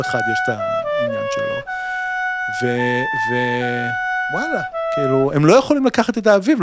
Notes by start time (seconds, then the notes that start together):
0.00 F#5
0.56 E5
0.83 D5
1.07 C#5
1.65 F#5
2.77 A5
3.60 F#5
4.71 E5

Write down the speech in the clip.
אחד יש את העניין שלו. ווואלה, כאילו, הם לא יכולים לקחת את האביב,